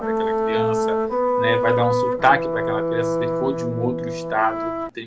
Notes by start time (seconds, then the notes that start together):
0.00 A3
1.08 B3
2.18 E3
4.35 E4